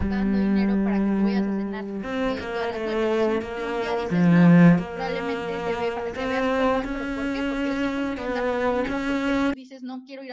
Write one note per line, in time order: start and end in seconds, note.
0.00 2.02 G3
2.03 2.37 C4
2.40 2.74 A#3
2.74 3.41 A3
3.41 4.09 A#3
4.10 4.78 F3
4.78 6.14 A#3
6.15 6.83 C4
6.84 8.17 C#4
8.17 8.85 B3
8.88 9.54 C#4